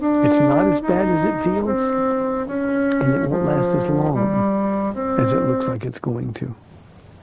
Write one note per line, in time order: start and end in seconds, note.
0.00 0.81 D4
0.81 1.64 D#4
1.65 2.47 C4
2.47 3.29 C#4
3.30 4.12 F3
4.14 4.94 G3
4.94 5.76 C4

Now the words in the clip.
it's not as bad as it feels, and it won't last as long as it looks like it's going to.